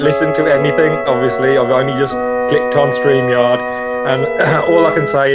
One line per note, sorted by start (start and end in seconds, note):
0.00 0.53 C#4
0.00 1.04 G#4
0.00 2.07 C#5
0.00 2.09 E5
0.54 1.04 B3
1.04 2.07 A#3
1.04 4.15 F#4
2.09 4.15 B3
2.09 5.16 B4
2.09 4.14 D#5
4.14 4.64 A#3
4.14 5.16 G#4
4.14 5.16 E5
4.64 5.16 G#3